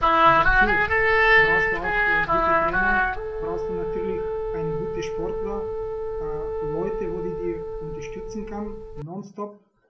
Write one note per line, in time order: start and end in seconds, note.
0.01 0.44 E4
0.44 0.66 F#4
0.66 0.88 G#4
0.88 1.79 A4
1.82 2.27 G#4
2.27 2.71 E4
2.71 3.16 F#4
3.16 9.02 A4